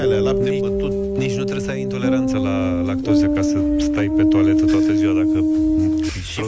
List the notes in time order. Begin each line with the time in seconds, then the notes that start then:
0.00 G3
2.02 C4
3.06 D4
4.06 D#4